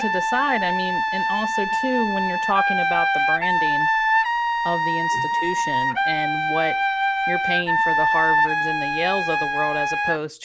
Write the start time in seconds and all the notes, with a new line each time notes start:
0.00 A5
2.54 G5
3.40 A5
4.24 A#5
5.95 G5
7.66 A5
8.47 G#5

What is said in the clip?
to decide i mean and also too when you're talking about the branding of the mm-hmm. institution and what you're paying for the harvards and the yales of the world as opposed